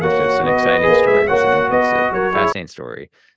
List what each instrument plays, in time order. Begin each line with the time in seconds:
0.00 tuba A#3, trombone F#4, horn C#5, trumpet F#5
0.43 tuba B3, horn B4, trumpet D#5
0.82 tuba A#3, trombone G#4
1.06 tuba G#3, trumpet E5
1.25 tuba A#3, trombone F#4, horn C#5, trumpet F#5
1.69 tuba B3, horn B4, trumpet D#5
2.11 tuba F#3, horn A#4, trumpet C#5
2.32 trombone E4, horn G#4